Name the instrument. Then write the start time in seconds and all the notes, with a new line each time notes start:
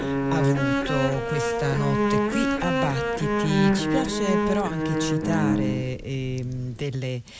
cello
0.00 C#3
0.56 C#4
0.86 C4
1.12 A#3
1.76 G#3
2.31 C#4
2.61 C4
2.90 A#3
3.20 G#3
3.48 G3
3.77 D#3
4.07 G#3
4.67 D#3
5.22 G#2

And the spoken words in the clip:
avuto questa notte qui a Battiti. Ci piace però anche citare eh, delle,